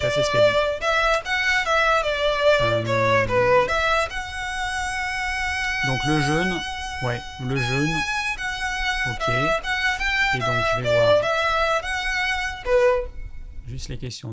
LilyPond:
\new Staff \with { instrumentName = "violin" } { \time 4/4 \tempo 4 = 147 d''2 e''4 fis''4 | e''4 d''2 cis''4 | b'4 e''4 fis''2~ | fis''1~ |
fis''2~ fis''8 gis''4.~ | gis''8 fis''2 e''4 fis''8~ | fis''8 g''4 e''4 d''4 e''8~ | e''4 fis''2 b'4 | }